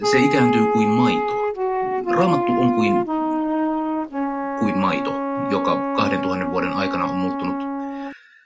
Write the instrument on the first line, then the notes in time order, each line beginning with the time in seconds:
saxophone
0.01 G#4
1.53 F#4
2.02 F4
3.04 D#4
4.08 C#4